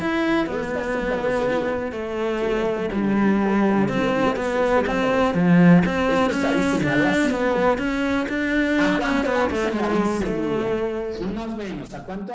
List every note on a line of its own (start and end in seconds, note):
0.00 0.46 E4
0.46 1.92 B3
1.92 2.89 A3
2.91 3.88 G3
3.88 4.36 C4
4.36 4.84 B3
4.86 5.34 C4
5.34 5.83 F3
5.85 6.31 C4
6.31 6.79 C#4
6.83 7.30 D4
7.30 7.78 B3
7.78 8.26 C#4
8.28 9.02 D4
9.02 9.25 C#4
9.25 9.50 B3
9.50 9.72 A3
9.72 10.21 G#3
10.24 11.22 A3